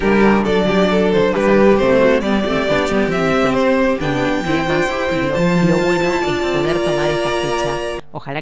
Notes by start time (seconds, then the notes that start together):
0.00 G3 D4 G4 A#4
0.43 F#3 A4 D5
0.67 G4
0.90 A4
1.12 C5
1.33 G3 G4 B4
1.77 A3 C4 C5
1.99 F#4
2.20 G3 B3 G4 D5
2.45 A3 C4
2.68 B3 D4
2.89 G3 B3
3.07 C4 E5
3.53 C5
4.00 B3 D4 G5
4.43 C4 E4 C5
4.66 D4 F4
4.88 E4 G4
5.08 C4 E4
5.33 F3 F4 A5
5.79 F4
6.02 E4
6.21 D4 D5
6.42 C4
6.65 A#3 A#5